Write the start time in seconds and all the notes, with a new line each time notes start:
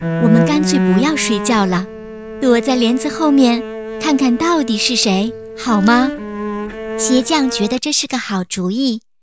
0.00 E3
0.51 F#3
1.04 G#3
1.58 A3
5.68 D4
6.17 G#3
6.71 A3
7.22 A#3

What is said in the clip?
我们干脆不要睡觉了，躲在帘子后面看看到底是谁，好吗？鞋匠觉得这是个好主意，